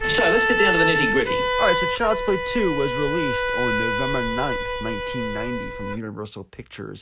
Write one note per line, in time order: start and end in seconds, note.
0.00 1.25 A4
1.25 1.98 B4
1.99 2.09 A#4
2.09 5.97 B4